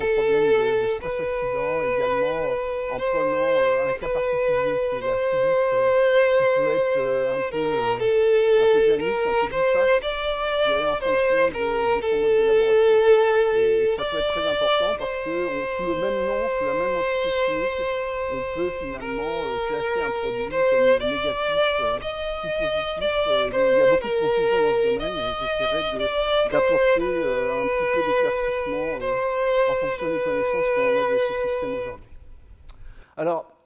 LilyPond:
\new Staff \with { instrumentName = "violin" } { \time 4/4 \tempo 4 = 60 a'4 b'2 c''4 | b'4 c''2~ c''8 ais'8 | a'4 ais'8 c''8 d''4 c''8 ais'8 | a'2 d''4 c''4~ |
c''2. ais'4~ | ais'8 c''8 d''4 dis''4 d''8 c''8 | ais'4 dis''4 d''8 c''8 b'4~ | b'4 c''4 b'2 | }